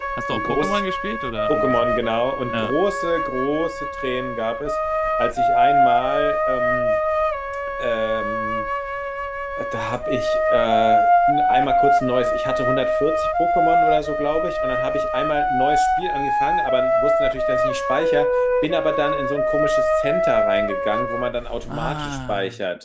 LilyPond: \new Staff \with { instrumentName = "flute" } { \time 4/4 \tempo 4 = 90 cis''2 dis''4 cis''4~ | cis''2. dis''4 | f''4 dis''2 cis''4~ | cis''2. dis''4 |
f''4 fis''8 f''8 dis''2 | f''4 dis''2 fis''4 | gis''4 e''4 dis''8 cis''8 b'4 | cis''4 dis''4 e''4 cis''4 | }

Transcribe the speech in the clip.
Hast du auch Pokémon gespielt oder? Pokémon, genau. Und ja. große, große Tränen gab es, als ich einmal ähm, ähm, da habe ich äh, einmal kurz ein neues, ich hatte 140 Pokémon oder so, glaube ich, und dann habe ich einmal ein neues Spiel angefangen, aber wusste natürlich, dass ich nicht speichere, bin aber dann in so ein komisches Center reingegangen, wo man dann automatisch ah, speichert.